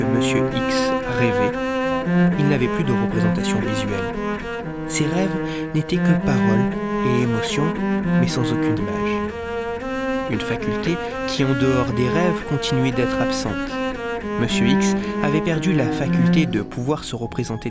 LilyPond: \new Staff \with { instrumentName = "cello" } { \time 4/4 \tempo 4 = 116 c4 c'4 b4 c'4 | f8 g8 gis8 g8 f8 g8 c'8 ais8 | gis8 ais8 dis2~ dis8 f8 | g4 gis4 ais8 gis8 g8 f8 |
dis4 gis4 ais4 c'4 | ais8 gis8 ais8 c'8 cis'4 gis4 | ais4 c'4 cis'8 c'8 ais8 gis8 | g4 gis4 dis4 f4 | }